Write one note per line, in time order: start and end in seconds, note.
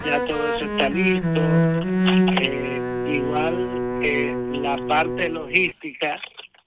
0.00 0.29 B3
0.30 0.60 A#3
0.61 0.91 G#3
0.93 1.22 F#3
1.22 1.82 E3
1.82 2.40 F#3
2.40 5.71 B2